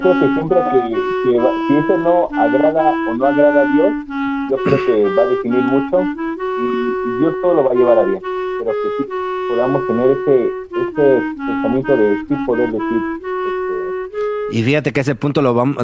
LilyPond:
\new Staff \with { instrumentName = "clarinet" } { \time 4/4 \tempo 4 = 132 cis'4 b4 fis'4 e'4~ | e'4 d'4 e'4 d'4~ | d'4 cis'4 fis'4 g'4 | cis'4 d'8 e'8 fis'2~ |
fis'4 f'4 fis'4 gis'4 | fis'2.~ fis'8 f'8 | dis'4 cis'4 dis'4 cis'8 dis'8 | e'4 fis'2 gis'4 | }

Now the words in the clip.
creo que siempre que, que va- si ese no agrada o no agrada a Dios, yo creo que va a definir mucho y, y Dios todo lo va a llevar a bien, pero que sí podamos tener ese ese pensamiento de sí poder decir, este, y fíjate que ese punto lo vamos,